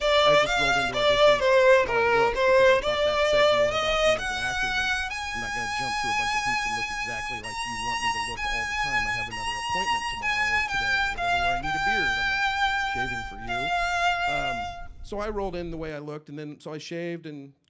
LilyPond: \new Staff \with { instrumentName = "violin" } { \time 4/4 \tempo 4 = 129 d''4 f''4 d''4 c''4 | ais'4 c''4 d''2 | dis''4 fis''2 gis''4~ | gis''1 |
ais''2 gis''2 | ais''2 gis''4 g''4 | f''4 g''2.~ | g''4 f''2. | }